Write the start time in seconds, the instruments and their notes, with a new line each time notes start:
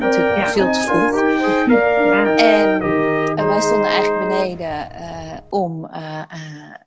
0.00 tuba C4, trombone A#4, horn D5, trumpet G5
0.29 tuba A#3
0.56 tuba C4, trombone D#4, horn D#5, trumpet G#5
0.87 tuba D4, trombone F4, horn A#4
1.12 tuba D#4, trombone G4, trumpet G5
1.38 trombone G#4, horn C5
1.68 tuba A#3, trombone A#4, horn D5, trumpet F5
1.96 tuba D4
2.24 tuba D#4, horn D#5, trumpet G5
2.80 tuba D#3, trombone G4, horn A#4, trumpet D#5
3.37 tuba G#3, trombone D#4, horn G#4, trumpet C5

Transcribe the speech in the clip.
Natuurlijk veel te vroeg. Ja. En eh, wij stonden eigenlijk beneden uh, om, uh,